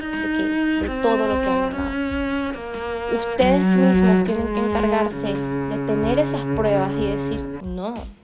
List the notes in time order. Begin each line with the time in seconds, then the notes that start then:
0.00 D#4
0.87 C4
1.71 C#4
2.54 A#3
3.41 F#3
4.28 G#3
5.11 C#3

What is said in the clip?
de que de todo lo que han logrado. Ustedes mismos tienen que encargarse de tener esas pruebas y decir, no,